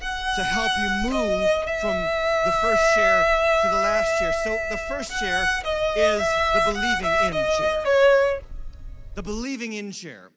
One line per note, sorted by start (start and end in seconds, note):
0.00 1.10 F#5
1.11 1.66 D#5
1.66 5.08 E5
5.08 5.63 F#5
5.63 6.18 D#5
6.18 6.73 E5
6.74 7.02 F#5
7.03 7.30 E5
7.32 7.84 D#5
7.84 8.39 C#5